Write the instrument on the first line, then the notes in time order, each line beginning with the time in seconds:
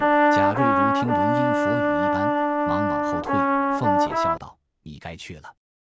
trombone
0.00 D4
0.55 C#4
1.07 D4
3.27 C#4
3.82 D4
4.10 E4